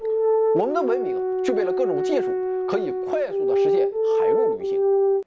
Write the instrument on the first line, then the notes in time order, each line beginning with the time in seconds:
horn
0.00 A4
0.63 F#4
3.28 G4
3.91 A4
4.59 G4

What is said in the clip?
我们的文明具备了各种技术，可以快速的实现海陆旅行。